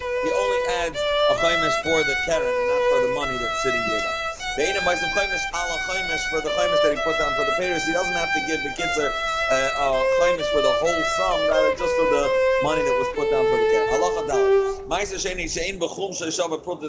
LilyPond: \new Staff \with { instrumentName = "violin" } { \time 4/4 \tempo 4 = 130 b'2 d''4 e''4 | fis''4 b'2 e''4~ | e''4. fis''8 g''2 | fis''2 d''4 e''4~ |
e''8 g''2~ g''8 f''8 e''8~ | e''4. c''4 d''4 e''8~ | e''8 d''8 c''8 b'4 c''4 b'8~ | b'8 a'2~ a'8 g'4 | }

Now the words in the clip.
He only adds a chaimish for the Karen and not for the money that's sitting there. The ma'asim chaimish ala chaimish for the chaimish that he put down for the payers. He doesn't have to give the kitzer uh, a chaimish for the whole sum, rather just for the money that was put down for the Karen. Halacha dalit. Ma'aser sheni shein b'chum sheishava pruta.